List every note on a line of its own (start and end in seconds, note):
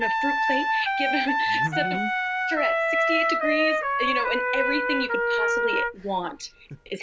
0.00 0.85 A5
0.85 1.26 G5
1.26 1.69 A5
1.72 2.56 F#5
2.56 3.40 E5
3.40 3.82 D#5
3.82 4.23 C#5
4.23 5.09 B4
5.09 5.94 A#4